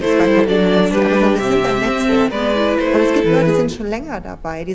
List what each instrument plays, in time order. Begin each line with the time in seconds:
0.00 cello A3, viola E4, violin A4 C5
0.25 cello G3
0.47 cello F#3, viola D4, violin D5
0.90 cello G3, violin G4 B4
1.38 cello C3, viola C4, violin E5
1.86 cello C4
2.07 violin A4
2.30 cello G#3, viola B3, violin B4 D5
2.55 viola E4
2.78 cello A3, violin C5
3.01 violin A4
3.23 cello E3, violin B4
3.45 violin G#4